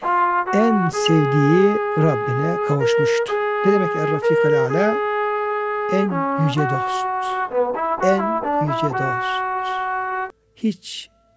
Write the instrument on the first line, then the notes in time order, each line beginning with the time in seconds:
trombone
0.03 F4
0.46 F#4
0.93 G#4
2.79 A#4
3.28 G#4
4.22 A#4
4.69 G#4
6.10 C#4
6.56 F#4
7.50 B3
7.75 E4
7.99 F#4
8.19 E4
8.43 D4
8.67 E4
8.92 F#4